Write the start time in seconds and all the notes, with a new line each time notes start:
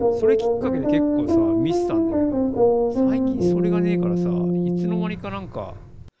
0.00 A#3
0.20 A3
0.40 A#3
0.61 C4
0.83 D4
1.28 E4
1.69 F4
1.89 E4
2.11 D4
2.31 C4
2.56 A#3
2.94 C4
3.39 F3